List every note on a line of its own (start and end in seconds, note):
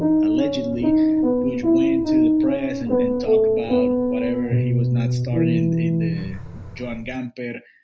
0.00 0.37 D#4
0.37 0.78 C#4
0.83 1.23 D#4
1.23 1.63 B3
1.63 2.04 E4
2.04 2.45 D#4
2.45 2.86 C#4
2.89 3.25 B3
3.25 3.66 A3
3.69 4.50 B3
4.50 5.32 B2
5.32 6.15 E3